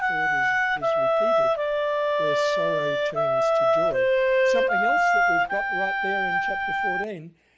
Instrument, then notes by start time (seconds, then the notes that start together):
clarinet
0.00 F#5
0.80 E5
1.56 D5
3.14 E5
3.92 C5
4.68 F5
5.48 G5